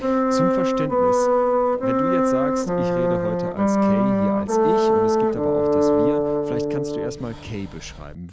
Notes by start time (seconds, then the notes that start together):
0.00 C4
0.88 B3
1.79 C4
2.65 F3
3.55 G3
4.47 A3
5.34 D3